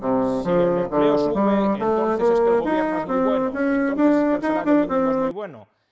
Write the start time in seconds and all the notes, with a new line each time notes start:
0.00 C3
0.44 F3
0.90 D3
1.33 G3
1.78 A3
2.18 A#3
2.64 D#4
3.07 C4
3.53 C#4
3.95 D4
4.42 D#4
4.64 D4
4.88 C4